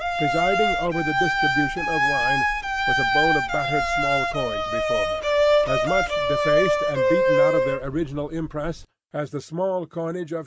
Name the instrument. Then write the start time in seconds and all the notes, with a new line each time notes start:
violin
0.00 F5
0.91 G5
1.76 G#5
2.62 G5
3.48 F5
4.33 D#5
5.22 D5
5.66 D#5
5.87 F5
6.09 D5
6.94 C5